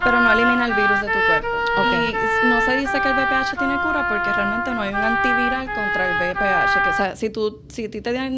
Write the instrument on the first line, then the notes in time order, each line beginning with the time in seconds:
oboe
0.00 F4
0.67 G4
1.06 A4
1.42 A#4
2.12 A4
2.84 G4
3.55 F4
4.92 G4
5.66 G#4
6.34 G4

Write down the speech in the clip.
Pero no elimina el virus de tu cuerpo. Ok. Y no se dice que el VPH tiene cura porque realmente no hay un antiviral contra el VPH. Que, o sea, si, tú, si a ti te,